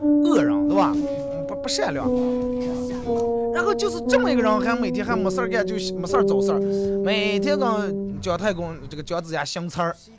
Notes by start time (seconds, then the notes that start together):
0.00 D4
0.98 C#4
2.02 B3
3.05 A#3
4.04 B3
5.08 F#3
6.08 G3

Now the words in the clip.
恶人，对吧？嗯不不善良。然后就是这么一个人，还每天还没事儿干，就没事儿找事儿，每天跟姜太公这个姜子牙行刺儿、